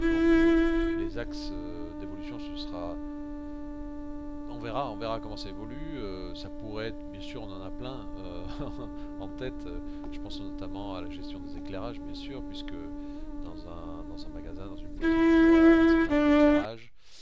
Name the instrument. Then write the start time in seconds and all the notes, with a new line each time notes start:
viola
0.00 E4
1.09 D4
15.01 E4
16.09 D4